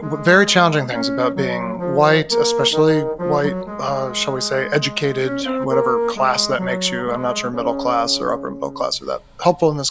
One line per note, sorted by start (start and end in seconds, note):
0.00 0.90 G#3
0.90 1.35 C#4
1.35 1.77 F#3
1.77 2.23 F3
2.30 2.70 A#3
2.70 3.16 D#3
3.18 3.41 F3
3.42 3.65 F#3
3.65 5.24 G#3
5.24 5.44 C#4
5.44 5.66 C4
5.68 6.14 A#3
6.15 6.57 G#3
6.57 7.03 F#3
7.06 7.51 G#3
7.51 8.87 C#3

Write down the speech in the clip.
very challenging things about being white, especially white, uh, shall we say, educated, whatever class that makes you. I'm not sure middle class or upper middle class are that helpful in this